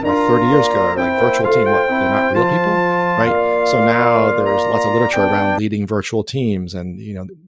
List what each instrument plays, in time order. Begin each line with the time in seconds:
0.00 tuba D4, horn A#4, trumpet A#5
0.07 trombone F4
0.48 tuba A#3, horn D5
0.94 tuba C4, trombone E4, horn C5, trumpet G5
1.17 tuba A#3
1.43 tuba A3, trombone F4, trumpet F5
1.65 trumpet G5
1.87 tuba C4, trombone E4
2.32 tuba F3, trombone F4, trumpet A5
3.26 tuba A#3, horn D5, trumpet F5
4.44 trumpet A#5
5.11 tuba B3, trumpet G5
5.17 trombone D4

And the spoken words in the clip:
Like 30 years ago like virtual team what they're not real people? Right? So now there's lots of literature around leading virtual teams and you know